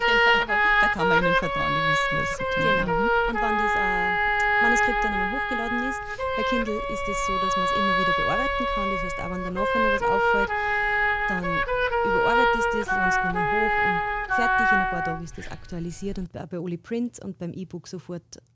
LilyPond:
\new Staff \with { instrumentName = "oboe" } { \time 4/4 \tempo 4 = 126 ais'4 gis'4 ais'8 c''8 cis''4~ | cis''4 c''4 ais'4 gis'4~ | gis'1~ | gis'4 c''4 cis''2~ |
cis''1 | c''4 ais'4 gis'2 | cis''8 b'8 ais'2 fis'4 | gis'2 fis'2 | }